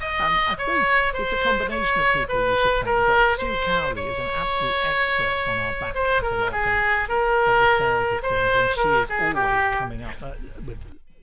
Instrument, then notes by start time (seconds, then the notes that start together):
oboe
0.00 D#5
0.58 C#5
1.13 C5
1.70 C#5
2.28 B4
2.85 A#4
3.37 C5
3.95 C#5
5.94 C5
6.22 A#4
6.52 G#4
7.08 A#4
8.22 C5
8.76 A#4
9.09 G#4
9.34 G4